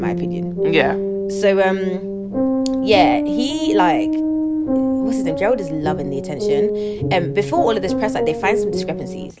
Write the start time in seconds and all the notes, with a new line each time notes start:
0.00 F3
0.56 G3
2.33 C4
2.92 D4
3.48 D#4
4.67 C4
5.24 C#4
5.84 F#3
6.38 G#3
7.01 C#3
7.55 C#4
7.87 C4
8.15 A#3
8.41 G#3
8.72 F#3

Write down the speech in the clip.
my opinion. Yeah. So um, yeah, he like. What's his name? Gerald is loving the attention. Um, before all of this press, like they find some discrepancies,